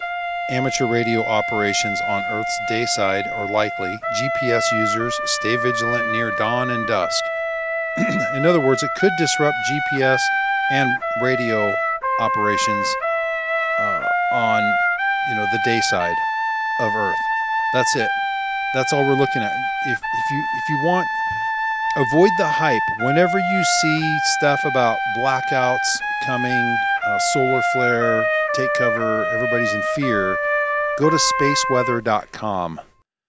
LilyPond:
\new Staff \with { instrumentName = "trumpet" } { \time 4/4 \tempo 4 = 60 f''1 | e''4 d''2 e''4~ | e''4 fis''4 g''4 e''4 | c''4 e''4 f''4 g''4 |
a''2 g''2 | a''2. f''4 | g''2 gis''8 g''8 f''4 | dis''8 d''8 dis''4 d''4 c''4 | }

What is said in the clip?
amateur radio operations on Earth's day side are likely. GPS users stay vigilant near dawn and dusk. In other words, it could disrupt GPS and radio operations uh, on you know the day side of Earth. That's it. That's all we're looking at. If if you if you want avoid the hype whenever you see stuff about blackouts coming, uh, solar flare, take cover, everybody's in fear, go to spaceweather.com